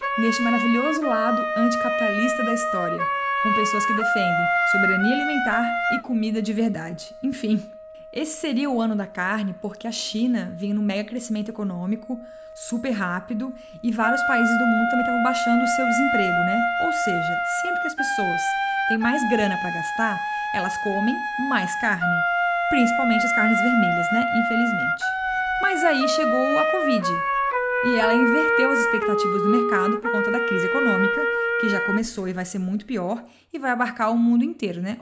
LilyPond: \new Staff \with { instrumentName = "trumpet" } { \time 4/4 \tempo 4 = 60 cis''4 dis''2 cis''4 | f''4 fis''8 f''8 dis''2~ | dis''1~ | dis''2 f''2~ |
f''2 g''4 gis''4~ | gis''2 f''2~ | f''4 fis''4 dis''4 cis''8 b'8 | ais'4 gis'4 ais'2 | }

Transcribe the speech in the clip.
neste maravilhoso lado anticapitalista da história, com pessoas que defendem soberania alimentar e comida de verdade. Enfim, esse seria o ano da carne porque a China vinha no mega crescimento econômico, super rápido, e vários países do mundo também estavam baixando o seu desemprego, né? Ou seja, sempre que as pessoas têm mais grana para gastar, elas comem mais carne, principalmente as carnes vermelhas, né? Infelizmente. Mas aí chegou a Covid. E ela inverteu as expectativas do mercado por conta da crise econômica, que já começou e vai ser muito pior, e vai abarcar o mundo inteiro, né?